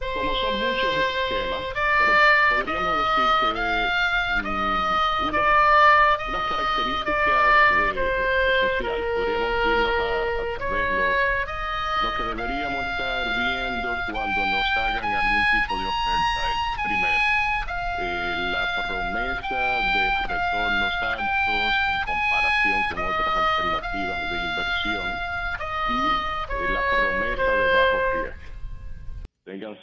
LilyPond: \new Staff \with { instrumentName = "oboe" } { \time 4/4 \tempo 4 = 68 c''2 d''4 dis''4 | f''4 dis''4 d''4 dis''4 | d''4 c''4 ais'2 | cis''4 dis''4 f''2 |
g''4 gis''8. ais''4~ ais''16 gis''4 | f''2 g''4 f''4 | g''4 gis''4 dis''4 f''4~ | f''4 dis''4 cis''4 c''4 | }